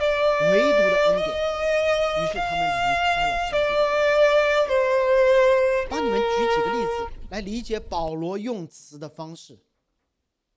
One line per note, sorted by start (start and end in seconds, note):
0.00 1.17 D5
1.17 2.34 D#5
2.35 3.52 F5
3.52 4.68 D5
4.68 5.86 C5
5.90 7.08 A#4